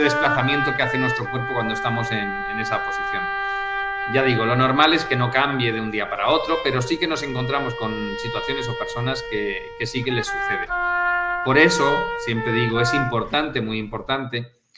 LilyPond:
\new Staff \with { instrumentName = "oboe" } { \time 4/4 \tempo 4 = 146 d'4 g'4 a'4 g'4~ | g'1~ | g'1~ | g'2. c''4~ |
c''8 ais'2.~ ais'8~ | ais'1~ | ais'8 gis'8 g'4 f'2 | ais'2 a'4 f'4 | }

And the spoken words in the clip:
desplazamiento que hace nuestro cuerpo cuando estamos en, esa posición. Ya digo, lo normal es que no cambie de un día para otro, pero sí que nos encontramos con situaciones o personas que, que sí que les sucede. Por eso, siempre digo, es importante, muy importante,